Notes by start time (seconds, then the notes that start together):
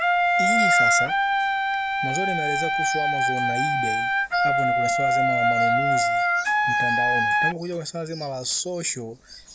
0.00 F5
1.07 G5
4.30 F5
6.44 G#5